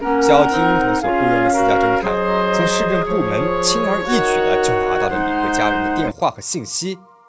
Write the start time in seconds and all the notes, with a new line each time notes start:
0.00 A#3 C#4 A#4 F#5
0.50 C4 D#4
1.00 C#4 F4 G#4 F5
1.53 F#4 A#4
2.01 F#3 G#4 C5 D#5
3.05 F3 C#5
4.05 D#3 F#4 F#5
5.09 G#3 D#4 C5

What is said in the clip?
小提婴童所雇佣的私家侦探从市政部门轻而易举的就拿到了李慧家人的电话和信息，